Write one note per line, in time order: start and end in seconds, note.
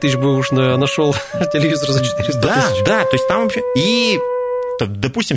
0.00 1.29 C#5
1.31 2.56 D5
2.56 3.52 C5
3.52 4.81 B4